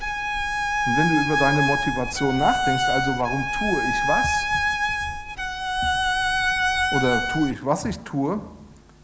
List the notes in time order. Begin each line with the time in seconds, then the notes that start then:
0.00 G#5
2.15 F#5
3.24 G#5
5.36 F#5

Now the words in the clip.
Und wenn du über deine Motivation nachdenkst, also warum tue ich was, oder tue ich, was ich tue,